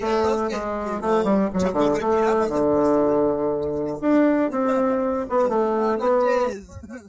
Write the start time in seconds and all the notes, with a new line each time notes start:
0.00 A3
0.51 G#3
1.01 A3
1.24 G3
1.53 F#3
1.73 D3
2.00 A3
2.48 D3
4.01 D4
4.51 C4
5.29 B3
5.48 A3
5.99 B3